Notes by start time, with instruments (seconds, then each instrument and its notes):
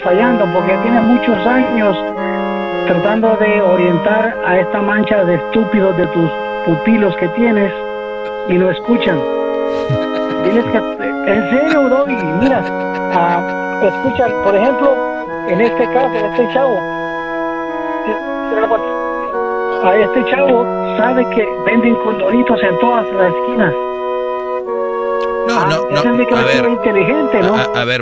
0.00 bassoon F3, horn F4, saxophone G#4, clarinet C5
0.56 bassoon G3
1.08 bassoon G#3, horn D#4
2.14 bassoon G3, horn F4, clarinet C#5
2.70 bassoon F3
3.20 bassoon G3, horn D#4, saxophone A#4, clarinet D#5
4.29 bassoon G#3, saxophone G#4, clarinet C5
8.82 bassoon A#3, horn C#4, clarinet D#5
9.87 bassoon C4, horn D#4
10.97 bassoon C#4, horn C#4, clarinet F5
12.04 bassoon F#3, saxophone A#4, clarinet F#5
14.19 bassoon B3, horn D#4, saxophone B4
15.26 bassoon E3, horn E4, clarinet G#5
17.15 bassoon E4
17.66 bassoon D#4
18.19 bassoon C#4, saxophone C#5
18.75 bassoon B3
19.29 bassoon A#3, horn F#4, clarinet F#5
20.34 bassoon F#3, saxophone A#4, clarinet E5
21.40 saxophone B4, clarinet D#5
21.46 bassoon B3
24.63 bassoon A#3, saxophone C#5, clarinet C#5
25.71 bassoon B3, saxophone B4, clarinet D#5
26.24 bassoon A#3
26.75 bassoon G#3, horn G#4, clarinet E5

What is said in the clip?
fallando porque ya tienes muchos años tratando de orientar a esta mancha de estúpidos de tus pupilos que tienes y no escuchan. Diles que, en serio, Doggy, mira, ah, escuchan, por ejemplo, en este caso, este chavo, a este chavo sabe que venden condoritos en todas las esquinas. No, Ah, no, ya no. que A ver, inteligente, ¿no? A, a ver,